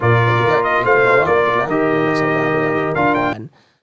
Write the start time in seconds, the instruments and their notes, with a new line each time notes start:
0.00 tuba A#2, trombone F4, horn A#4, trumpet D5
0.42 tuba A#3
0.63 trumpet D#5
0.83 tuba A3, horn C5, trumpet F5
1.26 tuba A#3, horn A#4, trumpet D5
1.67 tuba D#3, trombone G4, trumpet D#5
2.94 tuba D4, trombone F4, trumpet F5
3.14 trumpet G5